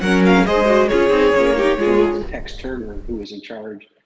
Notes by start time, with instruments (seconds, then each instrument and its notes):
0.00 cello F#3, viola C#4, violin A#4 F#5
0.25 violin F5
0.45 cello G#3, viola G#4, violin C5 D#5
0.66 viola F#4
0.87 cello C#4, viola F4, violin G#4 C#5
1.09 cello C4, viola D#4
1.34 cello A#3, viola C#4
1.56 viola D#4, violin G4
1.76 cello G#3, viola F4, violin G#4